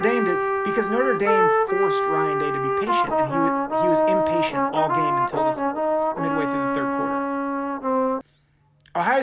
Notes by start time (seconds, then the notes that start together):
0.00 G4
1.25 A4
1.67 G4
2.87 F4
3.10 D#4
3.29 C#4
3.69 D#4
4.51 C#4
4.75 D#4
4.89 F4
5.36 D#4
5.56 C#4
5.74 D#4
6.17 C#4
7.81 C4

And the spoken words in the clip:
Dame did," because Notre Dame forced Ryan Day to be patient, and he was he was impatient all game until the midway through the third quarter. Ohio